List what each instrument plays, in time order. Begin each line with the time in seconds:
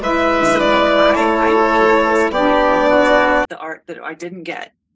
0.00 bassoon G#3, saxophone E4, oboe B4, violin E5
0.59 violin D5
1.15 bassoon A3, oboe A4, violin C#5
2.30 bassoon B3, saxophone D4, oboe G4, violin D5
2.89 oboe F#4